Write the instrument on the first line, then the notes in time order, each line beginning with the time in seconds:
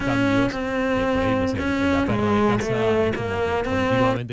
cello
0.00 C#4
0.51 C4
1.58 C#4
2.07 G#3
2.61 A3
3.15 A#3
3.65 C4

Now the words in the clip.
cambios, eh, por ahí, no sé, la perra de casa es como que continuamente